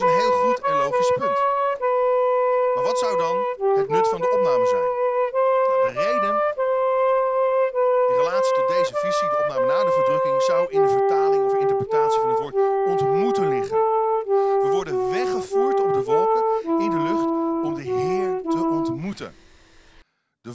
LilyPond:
\new Staff \with { instrumentName = "saxophone" } { \time 4/4 \tempo 4 = 101 b'4 cis''8 b'8 cis''4 b'4~ | b'2 g'8 a'8 b'4~ | b'4 c''4 d''4 c''4~ | c''4 b'4 c''4 d''4 |
c''2 g'2 | a'4 g'2 a'4 | g'4 fis'4 g'4 a'4 | e'2 fis'4 e'4 | }